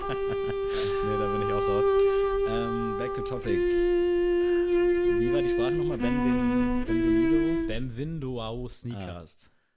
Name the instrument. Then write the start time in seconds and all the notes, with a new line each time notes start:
viola
0.00 G4
3.44 F4
5.98 B3
6.88 E4